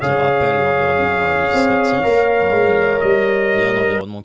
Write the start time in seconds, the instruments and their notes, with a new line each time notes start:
0.00 tuba C#3, trombone G#4, horn C#5, trumpet F5
0.98 tuba C#4
1.53 tuba C4
2.02 tuba A#3, trombone A#4
2.49 tuba G#3
3.00 tuba G3, trumpet D#5